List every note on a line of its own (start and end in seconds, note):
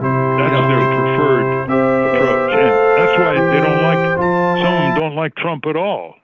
0.00 1.66 C3
0.00 1.67 E4
0.00 1.66 G4
0.00 1.68 C5
1.66 2.08 C4
1.66 2.51 G4
1.66 5.00 C5
1.66 2.48 E5
2.10 2.51 B3
2.48 3.32 A3
2.48 3.34 A4
2.48 3.31 F5
3.32 4.16 E3
3.32 4.16 G4
3.32 4.18 G5
4.16 5.00 F3
4.16 4.57 F4
4.16 5.00 A5
4.62 5.00 E4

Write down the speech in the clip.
That's you know, their preferred approach. And that's why they don't like some of them don't like Trump at all.